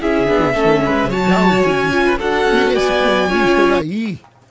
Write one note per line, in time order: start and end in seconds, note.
0.00 0.27 C#4
0.00 0.27 E4
0.00 0.54 G#4
0.00 1.11 E5
0.27 0.53 B3
0.27 0.54 D4
0.53 0.80 A3
0.53 1.09 C#4
0.53 0.81 A4
0.85 1.08 G#3
0.85 1.09 B4
1.08 1.63 F#3
1.08 1.91 F#4
1.08 2.05 C#5
1.08 1.62 A5
1.62 2.19 C#4
1.62 2.17 G#5
1.91 2.18 F4
2.05 2.18 B4
2.18 2.44 D4
2.18 3.29 F#4
2.18 2.73 A4
2.18 2.74 F#5
2.44 2.71 C#4
2.74 3.28 B3
2.74 3.28 D5
2.74 3.82 G#5
3.28 3.82 C#4
3.28 3.82 F4
3.28 3.82 C#5